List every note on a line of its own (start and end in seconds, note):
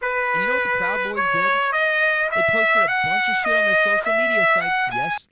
0.01 1.15 B4
1.15 1.72 C#5
1.72 2.29 D#5
2.31 2.88 E5
2.88 3.44 F#5
3.44 4.01 D#5
4.04 4.61 E5
4.61 4.90 F#5
4.90 5.18 G#5